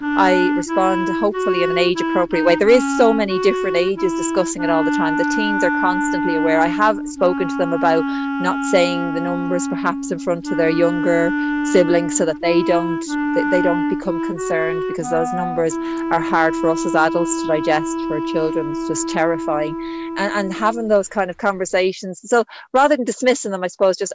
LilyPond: \new Staff \with { instrumentName = "clarinet" } { \time 4/4 \tempo 4 = 92 d'4 e'4 fis'4 e'8 dis'8 | cis'4 fis'4 e'4 d'4~ | d'2. cis'4~ | cis'1 |
d'2. e'4 | d'4. e'8 fis'4 b4 | e'1~ | e'1 | }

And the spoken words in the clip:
I respond hopefully in an age appropriate way. There is so many different ages discussing it all the time. The teens are constantly aware. I have spoken to them about not saying the numbers perhaps in front of their younger siblings so that they don't they don't become concerned because those numbers are hard for us as adults to digest for children it's just terrifying and, and having those kind of conversations so rather than dismissing them i suppose just